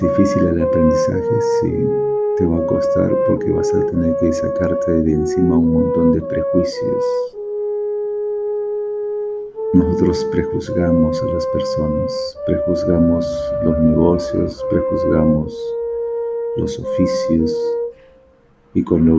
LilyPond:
\new Staff \with { instrumentName = "horn" } { \time 4/4 \tempo 4 = 107 cis''4 c''4 ais'4 gis'4~ | gis'8 cis''4 c''8 gis'4 cis''4~ | cis''4 fis'4 b'4 cis''4 | b'4 gis'2.~ |
gis'4 a'2 c''4~ | c''2 d''2~ | d''2 c''4. ais'8~ | ais'2 c''4 ais'4 | }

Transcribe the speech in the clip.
difícil el aprendizaje? Sí, te va a costar porque vas a tener que sacarte de encima un montón de prejuicios. Nosotros prejuzgamos a las personas, prejuzgamos los negocios, prejuzgamos los oficios y cuando